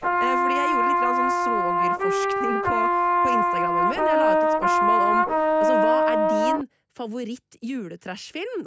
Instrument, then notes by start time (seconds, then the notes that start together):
trombone
0.03 F4
1.99 G4
2.64 F4
3.97 D#4
4.61 F4
5.28 D#4